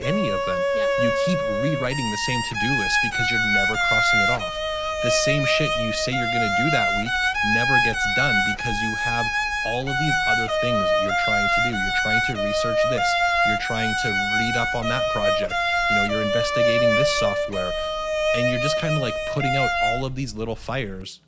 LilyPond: \new Staff \with { instrumentName = "violin" } { \time 4/4 \tempo 4 = 96 cis''2. ais''4 | gis''4 fis''4 f''4 dis''4~ | dis''4.~ dis''16 f''4. fis''8 gis''16~ | gis''8. fis''4 gis''2 fis''16~ |
fis''8. dis''4 f''4 fis''4 dis''16~ | dis''8. f''4 fis''2 dis''16~ | dis''8. f''4 d''2~ d''16 | dis''2. f''4 | }